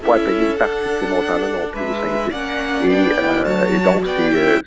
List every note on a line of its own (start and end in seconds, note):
0.00 0.59 C#4
0.00 0.56 E4
0.00 1.73 A4
0.00 0.56 E5
0.56 2.29 D4
0.56 1.73 D4
0.56 1.71 F#5
1.73 2.31 G#3
1.73 2.29 B4
1.73 2.31 E5
2.29 2.87 A#3
2.29 2.90 C#4
2.29 3.45 D5
2.29 2.89 F#5
2.87 3.44 B3
2.87 3.17 D4
2.87 3.44 G5
3.17 3.45 E4
3.44 4.03 F#3
3.44 4.31 F#4
3.44 4.02 C#5
3.44 4.01 A5
4.03 4.31 B3
4.03 4.33 D5
4.03 4.61 G5
4.33 4.61 C#4
4.33 4.61 E4
4.33 4.61 E5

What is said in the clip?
pas à payer une partie de ces montants-là non plus au syndic. Et, euh, et donc, c'est